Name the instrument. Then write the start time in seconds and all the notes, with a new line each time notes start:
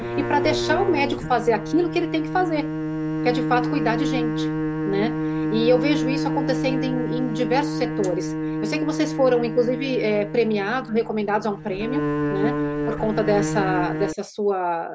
cello
0.00 A#2
1.22 D#3
11.79 D3
12.97 D#3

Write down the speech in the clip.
e para deixar o médico fazer aquilo que ele tem que fazer, que é de fato cuidar de gente. Né? E eu vejo isso acontecendo em, em diversos setores. Eu sei que vocês foram, inclusive, é, premiados, recomendados a um prêmio, né, por conta dessa, dessa sua,